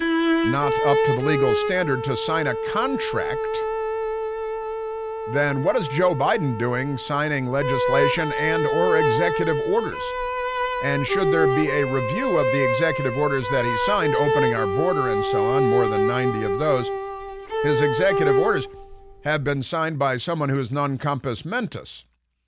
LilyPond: \new Staff \with { instrumentName = "violin" } { \time 4/4 \tempo 4 = 103 e'4 a'4 gis'4 a'4~ | a'1~ | a'1~ | a'4 b'4 a'2~ |
a'4 b'2 g'4 | c''2. b'4 | a'4 g'2.~ | g'2 a'4 g'4 | }